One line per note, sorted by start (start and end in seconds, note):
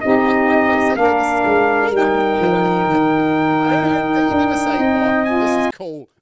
0.00 0.95 C4
0.00 0.95 D#4
0.00 0.97 G4
0.00 0.95 D#5
0.95 1.43 A#3
0.95 1.90 D4
0.95 4.78 A#4
0.95 1.91 F5
1.44 1.91 G#3
1.91 2.38 G3
1.91 5.25 D#4
1.91 5.24 G5
2.39 2.86 F3
2.86 3.81 D#3
3.81 4.29 D#4
4.30 4.77 D4
4.77 5.71 C4
4.77 5.71 D#5
5.24 5.71 F4
5.24 5.71 G#5